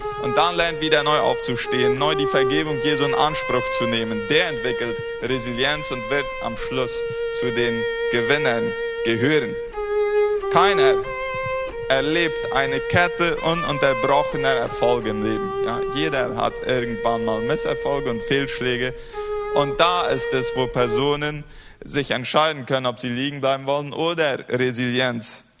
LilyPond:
\new Staff \with { instrumentName = "viola" } { \time 4/4 \tempo 4 = 91 gis'4 ais'4. gis'8 g'4 | ais'4 c''4 ais'2 | c''2 ais'2~ | ais'2~ ais'8. gis'4 g'16~ |
g'8. c''4 ais'2~ ais'16~ | ais'16 c''16 d''16 c''4 ais'8 gis'8 g'4~ g'16~ | g'4 ais'2.~ | ais'4 gis'4 ais'4. gis'8 | }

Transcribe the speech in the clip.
und dann lernt wieder neu aufzustehen, neu die Vergebung Jesu in Anspruch zu nehmen. Der entwickelt Resilienz und wird am Schluss zu den Gewinnern gehören. Keiner erlebt eine Kette ununterbrochener Erfolge im Leben. Ja, jeder hat irgendwann mal Misserfolge und Fehlschläge. Und da ist es, wo Personen sich entscheiden können, ob sie liegen bleiben wollen oder Resilienz